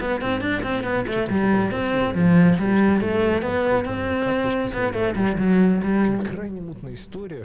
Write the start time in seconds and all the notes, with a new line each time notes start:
0.00 B3
0.21 C4
0.41 D4
0.63 C4
0.83 B3
1.07 A3
1.29 G3
1.71 C4
2.15 F3
2.58 G3
3.00 A3
3.41 B3
3.85 C4
4.73 B3
4.93 A3
5.15 G3
5.38 F#3
5.83 G3